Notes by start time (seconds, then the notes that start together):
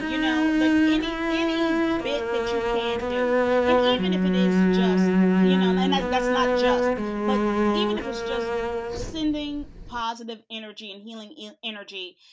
0.00 D#4
1.00 E4
2.00 A#3
3.00 B3
3.98 F#3
6.00 B3
6.96 G#3
8.01 A#3